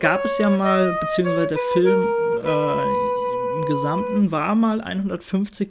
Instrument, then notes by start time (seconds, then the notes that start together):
saxophone
0.00 C#5
0.62 D#5
1.21 C#5
1.52 B4
1.82 A#4
2.43 B4